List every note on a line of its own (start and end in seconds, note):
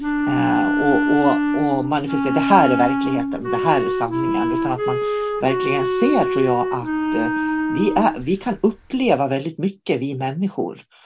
0.00 2.04 D4
2.04 3.40 C#4
3.41 4.07 F#4
4.07 4.75 E4
4.75 5.43 G#4
5.44 6.81 F#4
6.81 8.17 D#4